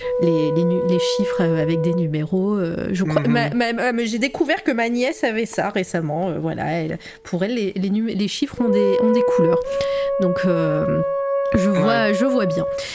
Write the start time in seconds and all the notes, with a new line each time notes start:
0.00 B4
2.14 A4
8.57 B4
9.64 C#5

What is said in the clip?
les, les, chiffres avec des numéros. je crois, mhm. j'ai découvert que ma nièce avait ça récemment. voilà, elle, pour elle, les, les, chiffres ont des, ont des couleurs. Donc je vois, je vois bien.